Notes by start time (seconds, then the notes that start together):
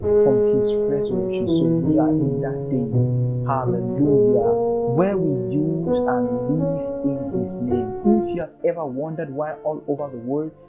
0.01 G#3
1.09 F#3
1.46 E3
1.84 D#3
2.18 C#3
2.92 B2
3.66 F#3
4.04 G#3
4.39 A#3
5.10 F#3
5.86 B3
6.58 C#4
7.31 F#3
7.70 F#4
8.04 F4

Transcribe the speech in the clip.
from his resurrection. So we are in that day. Hallelujah where we use and live in His name. If you have ever wondered why all over the world